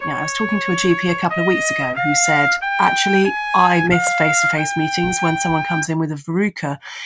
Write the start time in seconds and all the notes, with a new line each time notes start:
0.00 C#5
1.29 D#5
1.95 F5
2.61 G5
3.24 G#5
3.91 F5
4.57 G5